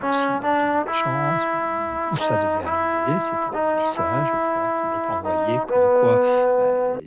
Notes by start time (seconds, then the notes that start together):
0.01 C#4
0.42 D4
0.86 E4
2.19 D#4
2.65 E4
3.53 D#4
3.95 E4
5.24 D#4
5.68 B3